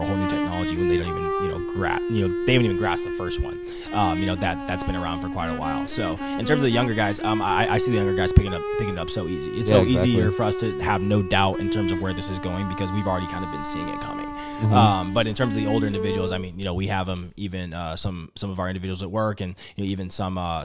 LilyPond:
\new Staff \with { instrumentName = "viola" } { \time 4/4 \tempo 4 = 117 d'4 dis'8 f'8 g'4 f'4~ | f'2.~ f'8 dis'8~ | dis'8 cis'2 b8 cis'8 dis'8 | cis'8 b8 cis'8 dis'8 e'8 fis'4.~ |
fis'8 gis'4 fis'2~ fis'8~ | fis'2~ fis'8 e'4 d'8~ | d'1~ | d'2 cis'4 a4 | }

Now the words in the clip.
a whole new technology when they don't even you know grasp you know they haven't even grasped the first one. Um, you know that that's been around for quite a while. So in terms of the younger guys, um, I, I see the younger guys picking up picking it up so easy. It's yeah, so exactly. easier for us to have no doubt in terms of where this is going because we've already kind of been seeing it coming. Mm-hmm. Um, but in terms of the older individuals, I mean, you know, we have them even uh, some some of our individuals at work, and you know, even some, uh,